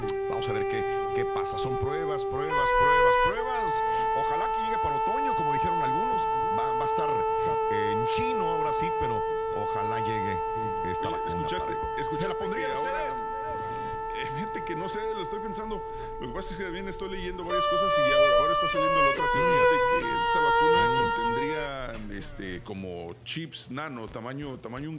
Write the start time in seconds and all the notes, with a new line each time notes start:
0.00 G4
2.49 B4
3.35 A4
17.49 D5
18.74 C#5
19.18 B4
20.01 A#4